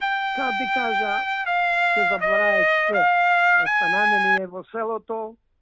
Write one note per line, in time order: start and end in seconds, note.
0.00 1.46 G5
1.46 2.19 F5
2.20 2.93 D#5
2.93 3.65 F5
3.65 4.38 G#5